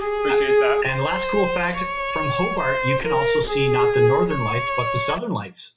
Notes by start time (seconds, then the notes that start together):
0.00 G#4
0.87 C5
1.74 C#5
2.58 C5
3.03 A#4
3.46 G#4
4.30 C#5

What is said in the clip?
Appreciate that. And last cool fact from Hobart, you can also see not the northern lights, but the southern lights.